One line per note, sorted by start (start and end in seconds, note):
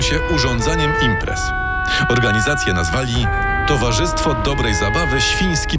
0.00 0.59 B4
0.59 1.23 A4
1.25 3.19 F#4
3.21 3.85 G4
3.85 4.49 D#4
4.50 5.77 G#4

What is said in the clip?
się urządzaniem imprez. Organizację nazwali Towarzystwo Dobrej Zabawy Świński